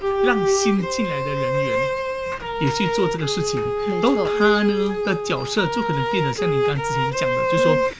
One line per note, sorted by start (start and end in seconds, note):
0.00 0.79 G4
0.81 2.39 C5
2.40 3.19 A#4
3.20 5.56 G#4
5.56 6.35 A#4
6.36 6.75 G#4
6.76 7.12 A#4
7.12 7.91 C5